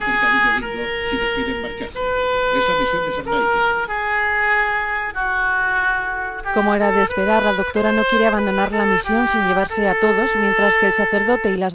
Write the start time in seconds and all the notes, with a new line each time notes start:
0.00 G#4
0.61 A#4
1.94 B4
3.25 A#4
3.87 G#4
5.14 F#4
6.44 G4
6.80 A4
7.09 B4
7.74 C5
8.37 B4
8.71 A4
9.04 G4
9.69 A4